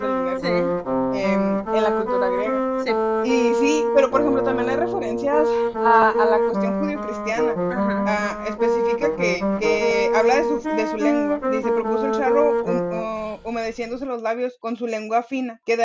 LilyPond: \new Staff \with { instrumentName = "bassoon" } { \time 4/4 \tempo 4 = 147 c'4 f4 c4 g4 | a4 b4 c'4 a4 | ais2 ais,2~ | ais,4 ais4 a4 ais4 |
g4 gis4 dis8 f8 g4 | gis4 ais4 dis8 f8 g8 dis8 | ais2 dis'4 d'4 | c'8 ais8 a4 ais4 f4 | }